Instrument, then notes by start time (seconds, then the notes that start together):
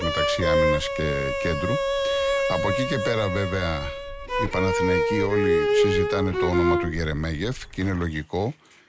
violin
0.00 D5
0.40 C5
0.80 C#5
4.27 B4
4.51 A#4
5.28 G#4
6.32 F#4
6.51 F4